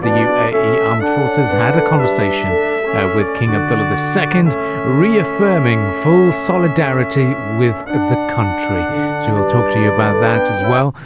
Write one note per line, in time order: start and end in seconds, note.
0.00 0.50 B3
0.00 0.51 D4
0.00 0.49 F#4
0.00 0.51 D5
0.50 0.99 A3
0.50 0.99 C#4
0.50 1.48 A4
0.50 1.00 E5
0.99 2.83 D4
0.99 1.23 D4
0.99 1.99 F#5
1.23 1.47 C#4
1.48 1.73 B3
1.48 2.45 B4
1.73 1.97 A3
1.97 2.47 G3
1.97 3.20 E5
2.45 3.45 A3
2.45 9.34 A4
2.85 3.46 C#4
3.20 4.43 D5
3.46 4.44 D3
3.46 4.44 F#4
4.44 7.87 A3
4.44 7.89 C#4
4.44 7.86 E5
7.86 8.85 D4
7.86 10.60 D4
7.86 9.34 F#5
8.88 9.34 D3
9.34 10.08 G3
9.34 10.82 B4
9.34 10.33 D5
10.10 10.33 A3
10.33 10.58 B3
10.33 10.82 G5
10.59 10.82 C#4
10.59 10.82 E4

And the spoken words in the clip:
the UAE Armed Forces, had a conversation uh, with King Abdullah II, reaffirming full solidarity with the country. So we'll talk to you about that as well.